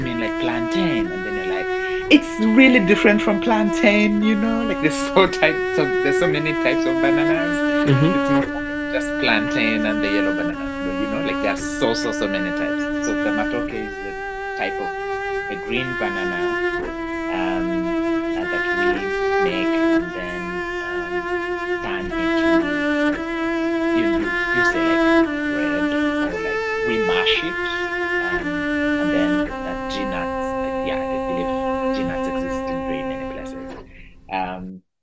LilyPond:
\new Staff \with { instrumentName = "cello" } { \time 4/4 \tempo 4 = 57 e'4 fis'4 e'2 | cis'4 fis'4 e'4 d'8 cis'8 | d'2 cis'4 d'4~ | d'4 g'2 f'4 |
e'4. f'8 g'8 e'8 f'4~ | f'4 e'8 d'8 e'4 f'8 e'8 | d'4 a'4 f'4 d'4 | c'1 | }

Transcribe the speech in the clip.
mean like plantain?" And then you're like, "It's really different from plantain, you know? Like there's so type, so there's so many types of bananas. Mhm. It's not just plantain and the yellow bananas, you know? Like there are so so so many types. So the matoke is a type of a green banana um uh, that we make and then um turn into you you you say like bread or like we mash it um and then uh, nuts yeah I believe nuts exist in very many places um